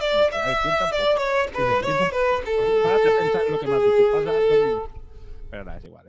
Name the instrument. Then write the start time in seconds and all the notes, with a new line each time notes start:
violin
0.00 D5
0.31 E5
0.91 D5
1.17 C#5
1.53 B4
1.82 C#5
2.12 B4
2.45 A4
3.64 G#4
4.25 A4